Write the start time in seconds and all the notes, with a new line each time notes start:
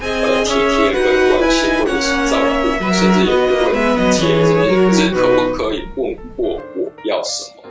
0.00 C4 G#4 D#5 G#5
0.47 C#4 C#5 E5
0.92 D#4 F#4 B4 F#5
1.39 E4 G#5
1.61 D#4
1.85 A#3 C#4 C#5 F#5
2.33 E5
2.79 F#3 F#4 B4
2.91 A#4
3.25 B3 B4 D#5
3.49 A#3
3.71 G#3 B3 E5
3.97 F#3 D#5
4.18 E3 G#4 C#5
4.66 F#3 F#4 A#4
4.90 E4
5.10 B2 D#4 F#4 B4